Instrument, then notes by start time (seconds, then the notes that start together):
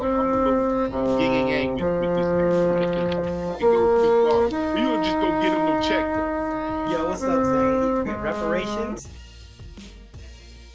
bassoon
0.00 C4
0.90 C3
1.79 F3
3.60 A#3
4.50 D#4
7.19 C4
8.05 G#3